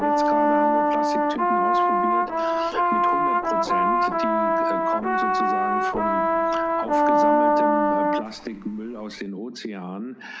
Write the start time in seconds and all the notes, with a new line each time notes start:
0.00 D4
1.37 F4
2.28 E4
2.75 F4
3.43 E4
3.68 F4
4.11 E4
5.03 F#4
5.96 E4
6.87 D4